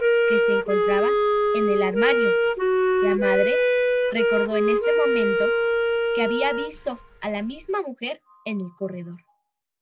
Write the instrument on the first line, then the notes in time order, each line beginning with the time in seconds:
clarinet
0.00 A#4
0.66 G#4
1.92 A#4
2.56 F#4
3.18 B4
4.15 A#4
4.50 G#4
4.80 A#4